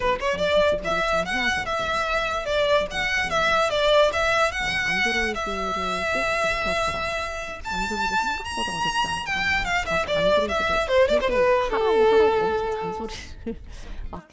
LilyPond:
\new Staff \with { instrumentName = "violin" } { \time 4/4 \tempo 4 = 146 b'8 cis''8 d''4 e''4 fis''4 | e''2 d''4 fis''4 | e''4 d''4 e''4 fis''4~ | fis''4 e''2.~ |
e''2~ e''8 a''4.~ | a''8 ais''2 g''4 f''8 | e''8 d''4 e''4 c''8 d''16 c''16 b'8~ | b'8 a'2.~ a'8 | }